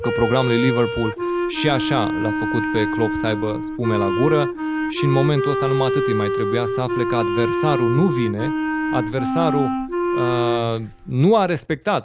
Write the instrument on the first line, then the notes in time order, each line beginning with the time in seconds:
clarinet
0.00 A#4
1.16 F4
1.52 D#4
3.80 F4
4.54 D#4
4.93 F4
5.33 G4
6.85 F4
8.35 D#4
9.13 C4
9.88 F4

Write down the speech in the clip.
că programul lui Liverpool și așa l-a făcut pe Klopp să aibă spume la gură și în momentul ăsta numai atât îi mai trebuia să afle că adversarul nu vine, adversarul uh, nu a respectat,